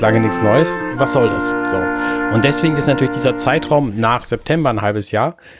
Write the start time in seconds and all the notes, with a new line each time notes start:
0.00 F3 C4 A4 C5
0.53 F4
0.76 D#4
0.95 A#2 D4 F4 A#4